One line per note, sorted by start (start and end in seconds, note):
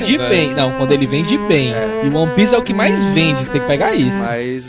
0.00 1.04 C4
1.04 1.58 G#3
1.59 2.12 A3
2.12 2.65 B3
2.66 3.18 G3
3.18 3.45 C4
3.46 3.73 B3
3.74 4.01 A3
4.02 4.27 G3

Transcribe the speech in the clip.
vende Mas, bem. Não, quando ele vende bem. É. E o One Piece é o que mais vende, você tem que pegar isso. Mas.